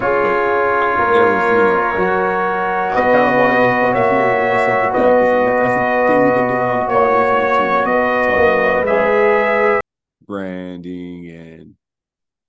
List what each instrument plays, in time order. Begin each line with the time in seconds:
0.00 tuba C#4, trombone F4, horn G#4, trumpet C#5
0.98 tuba A#3, horn A#4
1.96 tuba F#3, trombone F#4
2.94 tuba B3, horn B4, trumpet D#5
3.92 tuba A#3, horn C#5, trumpet E5
4.91 tuba B3, horn B4, trumpet D#5
6.87 tuba A#3, horn C#5, trumpet C#5
7.85 tuba B3, horn B4, trumpet D#5
8.36 tuba A#3
8.81 tuba G#3, trombone G#4, trumpet E5